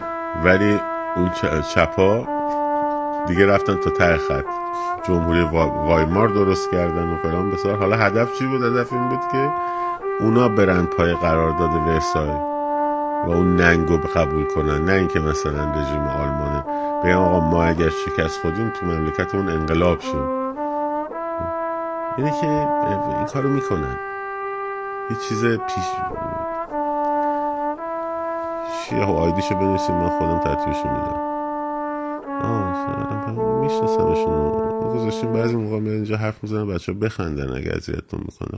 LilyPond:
\new Staff \with { instrumentName = "trombone" } { \time 4/4 \tempo 4 = 54 e'2 d'4 g'4 | f'8 e'8 d'8 g'2~ g'8 | f'4 g'4 f'4 d'4 | g'2 e'4 d'4 |
g'2 c'8 d'8 e'4 | d'4 g'2 fis'8 e'8 | d'4 e'4 d'2~ | d'4 cis'4 a2 | }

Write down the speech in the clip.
ولی اون چپا دیگه رفتن تا ته خط. جمهوری وایمار درست کردن و فلان. بسار حالا هدف چی بود؟ هدف این بود که اونا برن پای قرارداد ورسای و اون ننگو قبول کنن. نه اینکه مثلا رژیم آلمانه. بگم آقا ما اگر شکست خودیم تو مملکتمون انقلاب شد. اینه که این کارو می‌کنن. هیچ چیز پیش چیه آیدیشو بنویسیم من خودم ترتیبشو میدم. آه سرم میشناسمشون رو. گذاشتیم بعضی موقع میاد اینجا حرف می‌زنن بچه ها بخندن اگه اذیتتون می‌کنه.